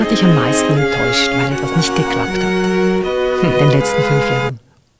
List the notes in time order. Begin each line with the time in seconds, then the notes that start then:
0.00 C4 D#4 G#4 D#5
0.76 C#4 F5
1.50 A#3 F#4 F#5
2.26 F#3 F#4 A#4
3.03 B3 B4 D#5
3.78 G#3 G#4 F5